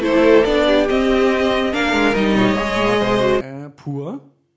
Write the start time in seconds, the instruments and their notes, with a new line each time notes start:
0.00 cello A3, viola E4, violin A4 C5
0.44 cello B3, viola D4, violin D5
0.66 violin G4
0.88 viola C4, cello C4, violin D#5
1.71 cello A#3, viola D4, violin A#4 F5
1.92 cello G#3
2.14 cello G3, viola D#4, violin D#5
2.36 violin C#5
2.56 cello G#3, viola G#4
2.99 violin C5
3.18 viola F#4